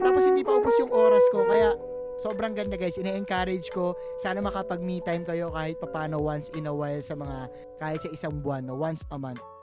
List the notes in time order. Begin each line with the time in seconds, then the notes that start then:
0.00 F#4
0.45 G#4
0.64 A#4
0.90 B4
1.35 A#4
1.79 B4